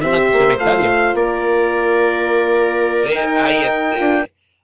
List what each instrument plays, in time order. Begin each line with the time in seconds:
0.00 bassoon C4, horn G4, viola C5, trumpet E5
0.32 bassoon A#3
0.57 bassoon A3, horn F4, trumpet F5
1.13 bassoon A#3, viola A#4, trumpet D5
3.11 horn D#4, bassoon D#4, trumpet G5
3.94 bassoon D4, horn F4